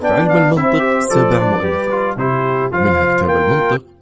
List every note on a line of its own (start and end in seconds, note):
0.00 0.54 B3
0.00 0.55 D4
0.00 0.56 D5
0.00 0.28 G5
0.28 0.55 F5
0.55 1.09 C4
0.55 0.78 E4
0.55 1.61 C5
0.55 1.09 E5
0.78 1.05 G4
1.09 1.61 F3
1.09 1.36 A4
1.09 2.17 D5
1.38 1.62 D4
1.61 2.16 G3
1.61 1.89 G4
1.61 2.15 B4
1.90 2.17 F4
2.16 2.70 C3
2.16 2.71 E4
2.16 2.73 G4
2.16 2.71 C5
2.71 3.24 F3
2.71 3.77 F4
2.71 3.27 C5
2.71 3.26 F5
3.24 3.77 A#3
3.24 3.77 A#4
3.24 3.77 G5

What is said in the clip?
في علم المنطق سبع مؤلفات. منها كتاب المنطق